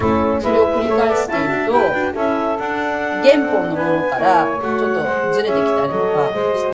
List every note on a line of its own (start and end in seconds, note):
0.00 0.39 A3
0.00 0.44 C#4
0.00 0.40 E4
0.00 0.42 A4
0.39 0.82 G#3
0.39 0.86 E4
0.39 0.85 B4
0.39 1.27 E5
0.87 1.08 A3
0.87 1.28 A4
0.87 1.07 C#5
1.07 1.29 B3
1.07 1.28 D5
1.27 1.49 C#4
1.27 1.46 E4
1.27 1.73 E5
1.27 1.70 A5
1.46 1.70 D4
1.46 1.67 F#4
1.70 1.92 E4
1.70 1.92 G4
1.70 2.13 B4
1.70 2.14 G5
1.92 2.14 D4
1.92 2.14 F#4
2.13 2.58 C#4
2.13 2.57 E4
2.13 3.73 A4
2.13 2.58 E5
2.58 4.15 D4
2.58 3.42 D4
2.58 3.75 F#5
3.42 3.74 C4
3.74 4.17 B3
3.74 4.17 B4
3.74 4.61 G#5
4.15 4.60 A#3
4.15 4.58 E4
4.15 5.03 C#5
4.60 5.04 A3
4.60 5.03 F#4
4.60 5.47 F#5
5.04 5.46 G#3
5.04 5.89 G#4
5.04 5.44 C5
5.44 5.89 C#4
5.44 6.29 C#5
5.44 5.87 E5
5.87 6.34 F#3
5.87 6.32 A4
5.87 6.73 D#5
6.32 6.73 G#3
6.32 6.52 G#4
6.32 6.73 C5
6.52 6.73 F#4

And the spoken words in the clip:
それを繰り返していると、原本のものからちょっとずれてきたりとか